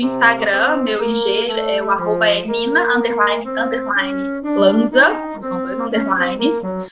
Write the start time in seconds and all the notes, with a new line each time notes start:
0.00 C3
0.51 C4
0.98 A#3
1.47 A3
1.97 F3
2.47 A#3
3.44 C4
3.95 C#4
4.42 D4
4.91 D#4
5.41 C4
5.90 C#4
6.16 C4
6.38 A#3
6.61 F#3